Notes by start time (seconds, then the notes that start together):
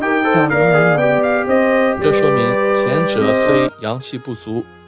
0.00 D#4 G4 A#4 G5
0.23 A4 C5
0.49 A#3 A#4 D5 F5
0.73 G#4
0.96 B3 G4 G5
1.22 F5
1.46 C4 C5 D#5
1.98 G3 B4 D5
3.18 C4 C5 D#5
3.45 D4